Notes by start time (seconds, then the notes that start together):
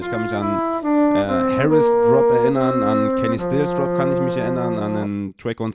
0.00 F4
0.40 E4
0.82 D4
1.27 C4
1.68 A#3
2.52 C4
3.37 F3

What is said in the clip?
Ich kann mich an äh, Harris Drop erinnern, an Kenny Stills Drop kann ich mich erinnern, an den Traycon